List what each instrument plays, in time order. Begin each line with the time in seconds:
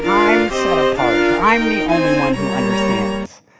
0.00 cello D4, viola F4, violin A#4 F5
0.49 cello C4, viola G4, violin C5 D#5
0.95 cello D4, viola F4, violin A#4 F5
1.40 viola D#4, cello D#4, violin G5
1.88 cello C4, violin C5 G#5
2.32 cello G3, viola A#3, violin C#5 A#5